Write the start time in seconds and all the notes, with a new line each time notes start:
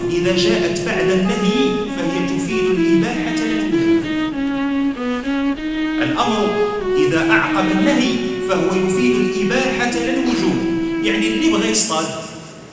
0.00 F4
0.91 F#4
1.24 G#4
1.86 C#4
2.49 F#4
2.76 E4
3.10 D#4
3.71 E4
4.03 D#4
4.32 C#4
4.96 B3
5.23 C#4
5.57 D#4
6.21 G#4
6.80 F#4
7.12 E4
7.43 D#4
8.03 F#4
9.92 E4